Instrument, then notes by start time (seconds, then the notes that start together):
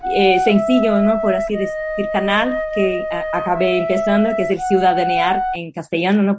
flute
0.00 F#5
0.48 E5
1.50 D#5
3.51 E5
4.55 F#5